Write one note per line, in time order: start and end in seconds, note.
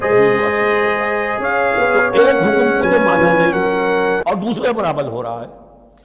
0.00 1.38 G#3
0.00 2.12 G#4
0.00 1.41 C5
0.00 1.42 D#5
1.38 1.73 C#4
1.38 2.82 C#5
1.38 2.13 F5
1.77 2.12 B3
2.12 2.46 A#3
2.12 4.23 C#4
2.12 2.82 F#5
2.46 2.82 G#3
2.82 3.18 F#3
2.82 3.52 B4
2.82 3.52 G#5
3.19 3.52 F3
3.52 4.23 F#3
3.52 4.23 A#4
3.52 4.23 F#5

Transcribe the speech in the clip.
کہیں وہ اسیر ہو جائے۔ تو ایک حکم کو تو مانا نہیں اور دوسرے پر عمل ہو رہا ہے۔